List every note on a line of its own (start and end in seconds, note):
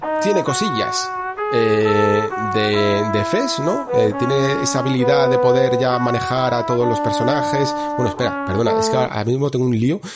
0.02 0.46 D#4
0.46 1.37 F#4
1.37 1.82 G#4
1.83 2.29 A4
2.30 2.73 F#4
2.73 3.87 E4
3.87 4.10 B3
4.10 4.98 C#4
4.98 5.89 B3
5.90 6.35 F#4
6.36 6.80 E4
6.80 8.17 D4
8.20 8.63 C#4
8.63 9.08 A3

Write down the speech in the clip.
tiene cosillas eh, de, de FES, ¿no? Eh, tiene esa habilidad de poder ya manejar a todos los personajes. Bueno, espera, perdona, es que ahora mismo tengo un lío.